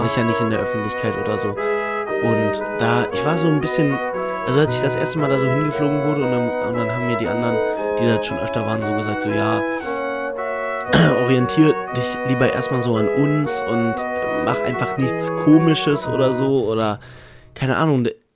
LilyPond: <<
  \new Staff \with { instrumentName = "trumpet" } { \time 4/4 \tempo 4 = 116 cis''4 dis''2 e''4 | dis''4 b'4 cis''4 dis''4 | cis''4 b'4 e''4 fis''4~ | fis''4 e''4 fis''4 gis''4~ |
gis''4 fis''4 gis''4 fis''4 | e''4 dis''4 cis''4 dis''4~ | dis''4 e''4 fis''4 dis''4 | e''4 dis''8 cis''4. b'4 | }
  \new Staff \with { instrumentName = "horn" } { \time 4/4 gis'8 ais'8 b'2. | ais'4 gis'4 fis'4. b'8~ | b'8 ais'8 fis'4 b'4 cis''4 | b'4. ais'8 b'4 c''4 |
cis''4. b'4. cis''4~ | cis''4 b'4 ais'4 b'4~ | b'2 cis''4 b'4~ | b'8 ais'8 b'4. ais'8 fis'4 | }
  \new Staff \with { instrumentName = "trombone" } { \time 4/4 e'4 fis'2 gis'4 | dis'2 cis'4 b8 fis'8 | e'4 dis'4 e'2 | dis'4 e'4 dis'2 |
e'4 fis'4 e'4 cis'4 | fis'1~ | fis'4 gis'4 fis'2 | e'8 fis'8 gis'4 fis'8. e'16 dis'4 | }
  \new Staff \with { instrumentName = "tuba" } { \time 4/4 cis'4 b4 ais4 gis4 | g4 gis4 ais4 b4 | fis4 b,4 gis4 ais4 | b4 cis'4 b8 a8 gis4 |
cis'4 dis'4 e'4 ais4~ | ais4 b4 fis4 b4 | ais4 gis4 ais4 b8 dis'8 | gis8 fis8 e4 fis4 b,4 | }
>>